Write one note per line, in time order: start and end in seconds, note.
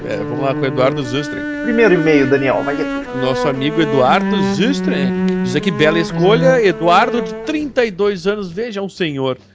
0.00 1.02 D3
1.02 2.53 D4
2.53 3.04 C#4
3.04 3.55 B3
3.55 4.05 A3
4.06 4.57 G3
4.57 5.58 F#3
5.58 6.09 G#3
6.10 6.58 E3
6.58 7.59 A3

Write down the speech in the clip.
É, vamos lá com o Eduardo Zustrenk. Primeiro e-mail, Daniel, vai que. Nosso amigo Eduardo Zustrenk. Diz aqui, bela escolha, Eduardo, de 32 anos, veja um senhor.